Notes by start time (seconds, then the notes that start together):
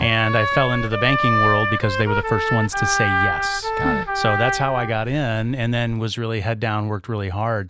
0.00 C#5
0.91 D5
1.81 C5
2.05 A#4
2.22 A4
2.71 G4
3.63 A4
4.06 G4